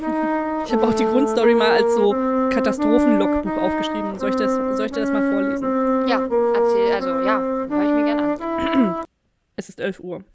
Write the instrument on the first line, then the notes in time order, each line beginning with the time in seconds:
bassoon
0.00 D#4
0.68 A3
1.40 A#3
2.08 C4
2.77 D4
3.44 D#4
4.18 C4
4.91 C#4
5.60 C4
6.29 A#3
6.98 C4
7.68 D4
8.38 E4